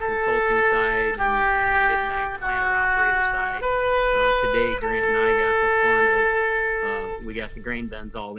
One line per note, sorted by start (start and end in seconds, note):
0.00 1.18 A4
1.18 2.38 G4
2.41 3.61 F#4
3.61 4.81 B4
4.81 7.21 A4